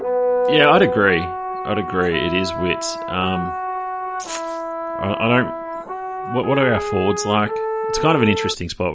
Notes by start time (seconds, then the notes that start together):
0.00 B3
1.06 F#4
2.10 E4
3.21 F#4
4.25 E4
5.88 F#4
6.42 G#4
7.48 A4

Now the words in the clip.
Yeah, I'd agree. I'd agree. It is wit. Um, I, I don't. What What are our forwards like? It's kind of an interesting spot.